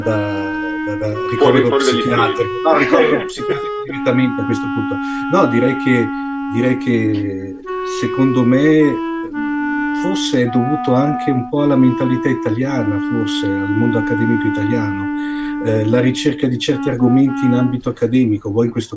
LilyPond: \new Staff \with { instrumentName = "clarinet" } { \time 4/4 \tempo 4 = 108 dis'2 fis'4 gis'4 | fis'2 gis'4 cis'4~ | cis'1~ | cis'4.~ cis'16 fis'2 e'16~ |
e'8. d'2 b4~ b16~ | b8. e'2 d'4~ d'16~ | d'1~ | d'2 cis'8 b8 cis'4 | }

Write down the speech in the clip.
da, da, da ricovero psichiatrico, no, ricovero psichiatrico direttamente a questo punto. No, direi che, direi che secondo me forse è dovuto anche un po' alla mentalità italiana, forse al mondo accademico italiano, eh, la ricerca di certi argomenti in ambito accademico, voi in questo